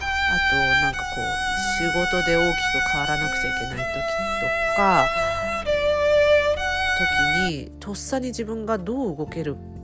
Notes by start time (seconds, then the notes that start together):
0.00 G5
0.92 F#5
3.77 E5
5.65 D5
6.56 F#5